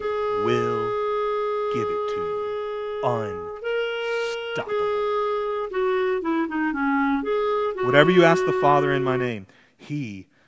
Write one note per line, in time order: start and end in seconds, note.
0.00 3.61 G#4
3.61 4.65 A#4
4.66 5.69 G#4
5.70 6.21 F#4
6.21 6.47 E4
6.48 6.72 D#4
6.72 7.22 C#4
7.22 7.74 G#4
7.74 9.29 F#4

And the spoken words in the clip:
will give it to you. Unstoppable. Whatever you ask the Father in my name, He